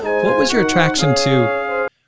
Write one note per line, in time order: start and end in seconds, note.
0.00 0.47 G#3
0.00 0.24 D#4
0.00 0.52 C5
0.00 0.50 G#5
0.24 0.48 F4
0.48 0.96 D#4
0.48 0.95 F#4
0.48 0.72 A#4
0.48 0.97 F#5
0.72 0.96 C5
0.96 1.88 C#4
0.96 1.88 G#4
0.96 1.67 C#5
0.96 1.88 F5
1.67 1.88 C5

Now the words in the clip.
What was your attraction to?